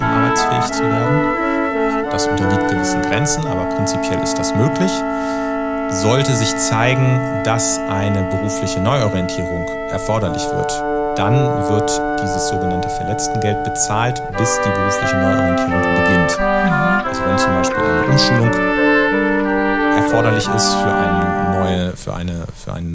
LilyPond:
<<
  \new Staff \with { instrumentName = "flute" } { \time 4/4 \tempo 4 = 88 a'4 e''2 fis''4~ | fis''4 e''2.~ | e''1~ | e''2. fis''4~ |
fis''1~ | fis''4 d''4 e''4 d''4~ | d''4 c''2 d''8 c''8 | ais'4 a'8 b'8 g'2 | }
  \new Staff \with { instrumentName = "oboe" } { \time 4/4 e'4 a'2.~ | a'1~ | a'1~ | a'1~ |
a'1~ | a'4 g'2 a'4 | g'8 f'8 e'4 fis'8 g'8 a'4~ | a'8 g'4 fis'8 d'2 | }
  \new Staff \with { instrumentName = "clarinet" } { \time 4/4 cis'8 b8 cis'8 d'8 e'8 cis'8 d'4~ | d'4 cis'2.~ | cis'1~ | cis'2. d'4~ |
d'1~ | d'2 c'2 | b4 c'4 dis'4 d'4~ | d'2 ais2 | }
  \new Staff \with { instrumentName = "bassoon" } { \time 4/4 a8 gis8 a8 b8 cis'8 a8 d8 e8 | fis8 d8 a2.~ | a1~ | a2. d4~ |
d1~ | d4 b4 c'4 f4 | g4 c4 a8 g8 fis8 d8 | g4 d4 g2 | }
>>